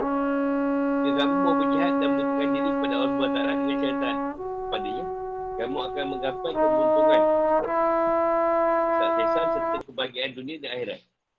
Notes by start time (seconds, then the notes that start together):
0.00 C#4
4.36 F#4
6.54 D#4
7.63 E4